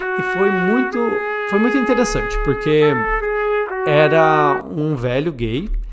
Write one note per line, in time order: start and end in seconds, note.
0.00 0.91 F#4
0.91 2.76 G#4
2.80 3.21 A4
3.21 3.67 G#4
3.70 4.61 F#4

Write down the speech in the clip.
e foi muito, foi muito interessante, porque era um velho gay